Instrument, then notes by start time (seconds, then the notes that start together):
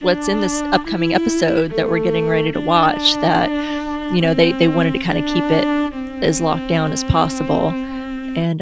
viola
0.01 D4
0.85 E4
1.70 A3
2.54 D4
4.19 C4
5.08 D4
5.91 C4